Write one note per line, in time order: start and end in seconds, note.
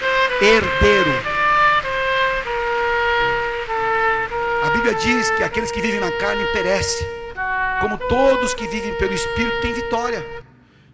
0.01 0.29 C5
0.29 0.60 B4
0.61 1.22 C5
1.24 1.83 D5
1.83 2.44 C5
2.45 3.67 A#4
3.67 4.29 A4
4.30 4.90 A#4
4.90 5.51 A4
5.51 7.35 A#4
7.35 7.96 F#4
8.00 8.57 B4
8.57 10.41 A#4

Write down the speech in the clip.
herdeiro. A Bíblia diz que aqueles que vivem na carne perecem, como todos que vivem pelo Espírito têm vitória,